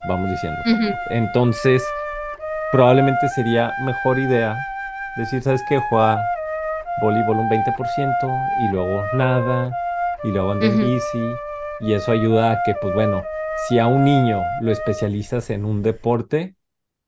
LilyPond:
\new Staff \with { instrumentName = "flute" } { \time 4/4 \tempo 4 = 127 f''2. d''4~ | d''4 dis''4 f''4 g''4~ | g''2.~ g''8 gis''8~ | gis''8 g''8 f''8 dis''4 f''4 g''8~ |
g''8 f''4 g''4 dis''4 c''8~ | c''8 f''4 d''2~ d''8~ | d''4 dis''4 f''4 d''4 | dis''4 f''2 dis''4 | }